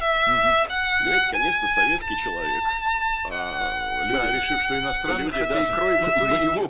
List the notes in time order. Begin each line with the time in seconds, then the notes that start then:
0.00 E5
0.69 F#5
1.33 G#5
2.00 A5
3.30 F#5
5.32 E5